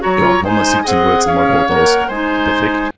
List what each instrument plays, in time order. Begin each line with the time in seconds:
0.00 bassoon F#3, clarinet F#4, oboe C#5, flute A#5
0.19 clarinet F4
0.42 bassoon G#3, clarinet D#4, oboe C5, flute G#5
0.82 bassoon C4, clarinet G#4, oboe D#5, flute F#5
1.26 bassoon C#4, oboe C#5, flute F5
1.67 bassoon A#3, clarinet A#4, flute F#5
2.07 bassoon G#3, clarinet D#4, oboe C5, flute G#5